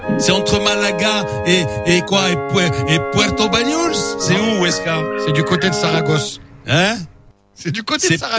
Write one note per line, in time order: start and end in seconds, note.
0.00 2.12 G#3
0.00 2.11 D#4
0.00 2.09 C5
0.00 2.10 G#5
2.09 2.81 C#3
2.09 4.90 C#4
2.09 3.48 G#4
2.09 4.19 F5
2.81 3.15 C#4
3.15 3.48 C4
3.48 3.83 A#3
3.48 4.88 A#4
3.85 4.20 G#3
4.19 4.90 F#3
4.19 5.58 D#5
4.90 5.59 G#3
4.90 5.61 C4
4.90 6.30 G#4
5.59 6.31 C#3
5.59 6.31 G#3
5.59 6.28 F5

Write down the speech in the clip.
C'est entre Malaga et et quoi? Et, et Puerto Banyoles C'est où Huesca C'est du côté de Saragosse. Hein? C'est du côté de Saragosse.